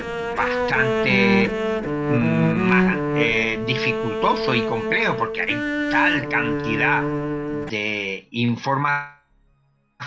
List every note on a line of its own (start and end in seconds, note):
0.00 0.37 A#3
0.37 0.74 B3
0.74 1.08 A3
1.08 1.45 G3
1.46 1.83 A3
1.85 2.21 D3
2.21 2.56 E3
2.56 2.92 F#3
2.92 3.28 D3
3.28 5.48 A3
5.48 6.21 D4
6.21 7.68 D3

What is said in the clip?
bastante mm, más eh, dificultoso y complejo porque hay tal cantidad de información